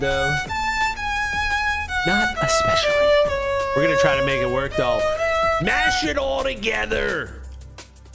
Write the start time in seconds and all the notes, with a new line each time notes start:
0.00 F#5
0.48 A5
0.96 G#5
1.87 F#5
2.35 E5
2.82 D5
3.28 C#5
4.71 D#5
5.18 E5
5.64 F#5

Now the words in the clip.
though? Not especially. We're gonna try to make it work though. Mash it all together